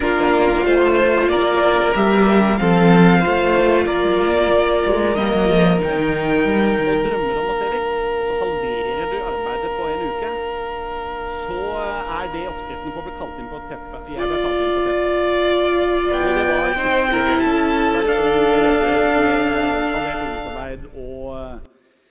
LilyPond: <<
  \new Staff \with { instrumentName = "violin" } { \time 4/4 \tempo 4 = 93 ais'4 c''4 d''4 e''4 | f''2 d''2 | dis''4 g''2 f''4~ | f''1~ |
f''1~ | f''1~ | f''4 g''2 a''4 | f''1 | }
  \new Staff \with { instrumentName = "violin" } { \time 4/4 f'2 ais'2 | a'4 c''4 ais'2~ | ais'1~ | ais'1~ |
ais'1~ | ais'2 d''2~ | d''2 c''8 ais'8 a'4~ | a'1 | }
  \new Staff \with { instrumentName = "viola" } { \time 4/4 d'4 f'2 g'4 | c'4 f'2. | ais4 dis'2 d'4~ | d'1~ |
d'1~ | d'2 f'2~ | f'2 dis'8 e'4. | d'1 | }
  \new Staff \with { instrumentName = "cello" } { \time 4/4 ais4 a4 ais4 g4 | f4 a4 ais4. gis8 | g16 fis16 f8 dis4 g8 dis8 ais4~ | ais1~ |
ais1~ | ais1~ | ais4 b4 c'4 cis'4 | d'1 | }
>>